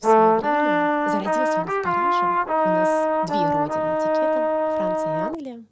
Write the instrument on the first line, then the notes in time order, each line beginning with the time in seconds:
trombone
0.03 A3
0.42 D4
1.25 D#4
1.67 G4
1.85 F4
2.47 D#4
3.29 D4
3.69 D#4